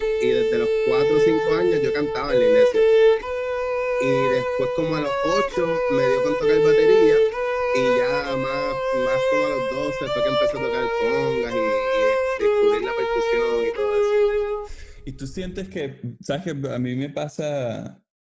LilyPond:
\new Staff \with { instrumentName = "violin" } { \time 4/4 \tempo 4 = 131 a'1~ | a'4 b'4 a'4 b'4~ | b'2. cis''4 | b'2 a'2 |
b'2 c''2~ | c''2 d''4 ais'4~ | ais'4 c''2 gis'4 | ais'2 gis'2 | }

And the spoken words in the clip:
y desde los 4 o 5 años yo cantaba en la iglesia. Y después como a los 8 me dio con tocar batería y ya más, más como a los 12 fue que empecé a tocar congas y, y de- descubrir la percusión y todo eso. Y tú sientes que, sabes que a mí me pasa,